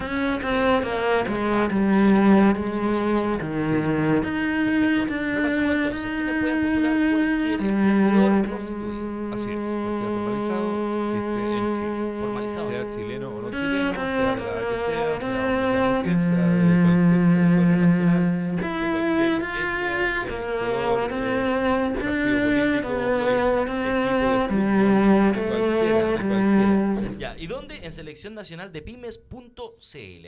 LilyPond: \new Staff \with { instrumentName = "cello" } { \time 4/4 \tempo 4 = 71 cis'8 c'8 ais8 gis8 g4 gis4 | dis4 dis'4 d'4 dis'4~ | dis'4 g4 gis2~ | gis1 |
cis'8 c'8 ais4 c'4 f4~ | f2 e'4 f'4 | ais4 c'4 d'4 b4 | c'4 g4 a4 g4 | }